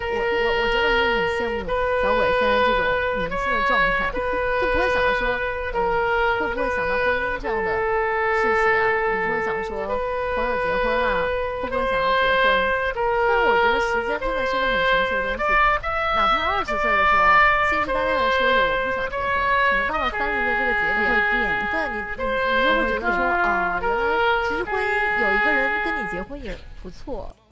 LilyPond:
\new Staff \with { instrumentName = "oboe" } { \time 4/4 \tempo 4 = 73 ais'2 b'2 | cis''4 b'2 ais'4 | b'4 a'2. | b'2~ b'16 c''4. ais'16~ |
ais'4~ ais'16 c''4. d''8 e''8.~ | e''16 d''4. c''4. cis''8.~ | cis''16 dis''16 gis'2~ gis'8 c''4 | f'4 ais'4 gis'2 | }